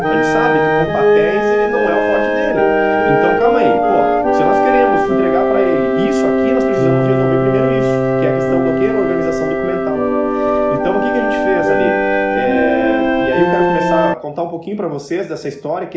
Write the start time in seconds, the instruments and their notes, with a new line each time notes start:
0.00 tuba D#3, horn A#4, clarinet D#5, flute G5
0.85 tuba G#3, horn G#4, flute G#5
1.71 horn D#4, clarinet C5
2.53 tuba G3, clarinet A#4, flute G5
2.99 tuba G#3
3.38 tuba A#3, horn D4, flute F5
3.80 clarinet G#4
4.22 tuba B3, clarinet G4, flute G5
5.08 tuba C4, horn C4, flute E5
6.76 tuba C3
8.46 tuba C4
9.93 tuba B3, horn D4, flute D5
10.78 flute G5
11.62 tuba G3, clarinet B4
12.46 tuba C4, horn E4, clarinet C5
13.30 tuba F3, horn F4, flute A5
13.76 horn E4